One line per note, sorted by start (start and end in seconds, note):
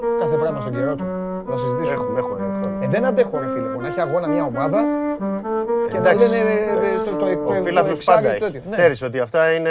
0.00 0.47 A#3
0.47 0.70 G#3
0.71 0.94 C#4
0.98 1.44 F#3
1.44 2.36 B3
2.36 3.31 G3
3.32 3.78 C4
3.78 4.24 F4
4.24 4.48 D4
4.52 4.72 C#4
4.72 5.18 D4
5.18 5.42 G3
5.42 5.65 A3
5.65 5.89 A#3
5.91 6.13 A3
6.13 6.61 G3
6.65 7.07 A3
7.07 8.02 D3